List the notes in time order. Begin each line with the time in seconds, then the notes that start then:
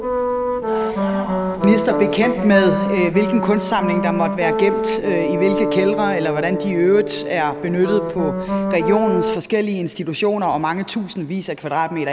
0.00 B3
0.61 A3
0.94 G3
1.26 F#3
1.58 E3
1.87 D3
2.19 E3
2.36 F#3
2.49 G3
3.12 F#3
3.77 G3
4.38 A3
5.01 D3
7.81 E3
8.16 F#3
8.46 G3
8.77 A3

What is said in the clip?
Jeg er ikke nærmere som minister bekendt med, øh, hvilken kunstsamling der måtte være gemt øh, i hvilke kældre, eller hvordan de i øvrigt er benyttet på regionens forskellige institutioner og mange tusindvis af kvadratmeter.